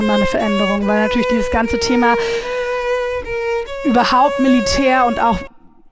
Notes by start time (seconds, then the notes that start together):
0.00 C5
0.39 C#5
0.81 B4
1.63 A#4
2.41 B4
3.24 A#4
3.66 C#5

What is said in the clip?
mal eine Veränderung, weil natürlich dieses ganze Thema überhaupt Militär und auch